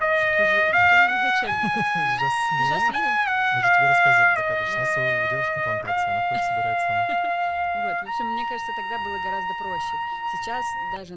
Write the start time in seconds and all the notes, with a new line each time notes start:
0.00 D#5
0.72 F5
1.08 F#5
1.46 G#5
2.18 A#5
2.93 G#5
3.27 F#5
3.63 F5
4.36 D#5
5.86 F5
8.05 A#5